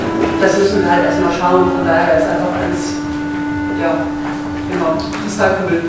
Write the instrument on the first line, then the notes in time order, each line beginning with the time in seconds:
clarinet
0.00 E4
0.68 D4
1.40 C#4
2.08 D4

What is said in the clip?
Das müssen wir halt erstmal schauen. Von daher ist einfach alles, ja, genau, Kristallkugel.